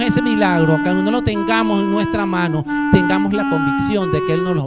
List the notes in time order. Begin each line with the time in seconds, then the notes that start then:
0.00 D4
1.31 E4
2.64 D4
3.29 C#4
3.97 F#4